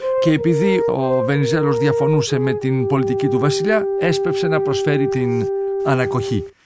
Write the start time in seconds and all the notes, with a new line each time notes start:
0.00 C5
0.36 A#4
0.98 C5
1.31 A#4
2.28 G#4
2.60 G4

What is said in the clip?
Και επειδή ο Βενιζέλος διαφωνούσε με την πολιτική του βασιλιά, έσπευσε να προσφέρει την ανακοχή